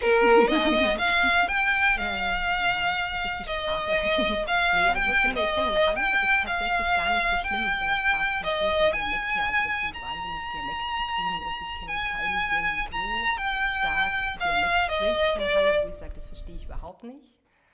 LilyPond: \new Staff \with { instrumentName = "violin" } { \time 4/4 \tempo 4 = 121 ais'4 dis''4 f''4 g''4 | f''2. dis''4~ | dis''4 f''4 g''8. dis''4~ dis''16 | g''4 f''2 g''4~ |
g''4 dis''4 gis''2 | ais''1 | gis''2 ais''4 g''4~ | g''4 f''4 dis''4 d''4 | }